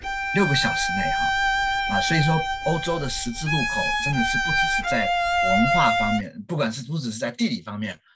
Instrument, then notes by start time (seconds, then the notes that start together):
violin
0.03 G5
3.45 G#5
4.13 G5
4.83 F5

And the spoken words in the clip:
六个小时内哈，啊，所以说欧洲的十字路口真的是不只是在文化方面，不管是不只是在地理方面，